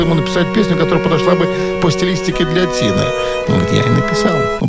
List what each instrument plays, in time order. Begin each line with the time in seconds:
0.00 cello F#3, viola F#4, violin A#4 C#5
2.30 cello B3, violin B4 D#5
2.87 cello A#3
3.44 cello G#3, viola G#4, violin E5